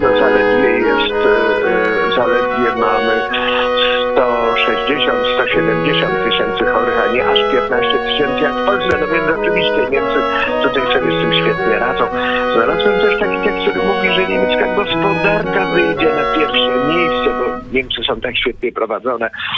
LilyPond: <<
  \new Staff \with { instrumentName = "oboe" } { \time 4/4 \tempo 4 = 109 gis'4. ais'8 b'4 cis''4 | dis''8 e''8 fis''4 dis''4. e''8~ | e''4 dis''4 cis''2 | dis''4 e''4 cis''4 dis''4 |
cis''4 b'4 e''4 dis''4 | cis''2 dis''4 f''4 | fis''2. gis''4 | fis''4 e''4 dis''2 | }
  \new Staff \with { instrumentName = "clarinet" } { \time 4/4 dis'2 gis'8 b'4 ais'8 | b'4 cis''4 b'2 | cis''4 b'2 ais'4 | b'2 cis''4. b'8~ |
b'8 ais'8 b'4 cis''4. b'8~ | b'4 ais'4 b'2 | ais'4 cis''4 b'2 | ais'8 b'8 cis''4 b'2 | }
  \new Staff \with { instrumentName = "trombone" } { \time 4/4 b4. cis'8 dis'4 fis'4~ | fis'1~ | fis'2 gis'4 fis'4~ | fis'4 gis'4 fis'2~ |
fis'8 e'8 dis'4 cis'4 dis'8 e'16 fis'16 | gis'4 fis'2 gis'4 | cis'4 fis'8 e'8 dis'4 e'8 dis'8 | cis'4 fis'2. | }
  \new Staff \with { instrumentName = "tuba" } { \time 4/4 gis2. fis4 | b4 ais4 b2 | ais4 b4 e4 fis4 | b8 ais8 gis4 ais4 b4 |
fis4 gis4 ais4 b4 | e4 fis4 b4 gis4 | fis4 ais4 b4 e4 | fis8 gis8 ais4 b2 | }
>>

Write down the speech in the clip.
No zaledwie jest, y, y, zaledwie mamy 160, 170 tysięcy chorych, a nie aż 15 tysięcy jak w Polsce. No więc oczywiście Niemcy tutaj sobie z tym świetnie radzą. Znalazłem też taki tekst, który mówi, że niemiecka gospodarka wyjdzie na pierwsze miejsce, bo Niemcy są tak świetnie prowadzone,